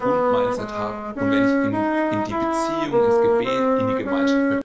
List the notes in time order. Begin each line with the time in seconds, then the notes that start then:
0.00 B3
0.56 G#3
1.15 C#4
1.71 D#4
2.29 E4
2.91 A#3
3.43 C4
4.05 C#4